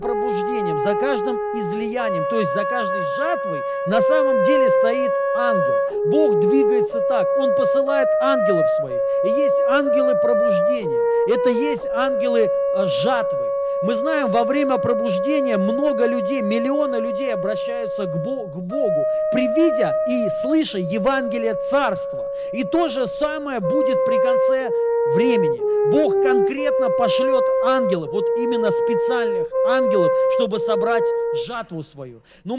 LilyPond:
\new Staff \with { instrumentName = "horn" } { \time 4/4 \tempo 4 = 61 gis'2 cis''2 | c''4 cis''4 gis'4 cis''4 | dis''4 cis''4 d''4 ais'8 b'16 ais'16 | cis''1~ |
cis''2. dis''4~ | dis''4 cis''2. | c''4 ais'4 gis'8 g'8 c''4~ | c''8 ais'4. c''4 ais'4 | }